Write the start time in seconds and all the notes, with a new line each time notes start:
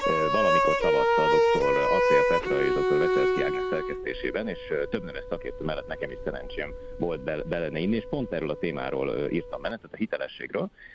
0.00 C#5
0.80 A#4
1.61 B4
2.44 F#4
4.04 B4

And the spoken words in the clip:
valamikor tavasszal dr. Acél Petra és dr. Veszelszki Ágnes szerkesztésében, és több neves szakértő mellett nekem is szerencsém volt be, bele inni, és pont erről a témáról írtam menetet, a hitelességről.